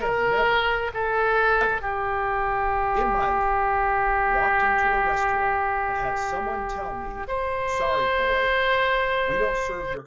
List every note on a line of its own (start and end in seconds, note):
0.00 0.91 A#4
0.93 1.81 A4
1.81 7.26 G4
7.28 9.97 C5